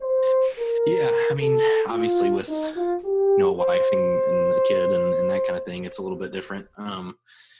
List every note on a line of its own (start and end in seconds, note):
0.00 0.55 C5
0.57 1.38 A#4
1.38 1.89 A4
1.89 2.43 F4
2.47 2.74 D#4
2.75 3.03 F4
3.03 3.57 G4
3.57 5.75 C5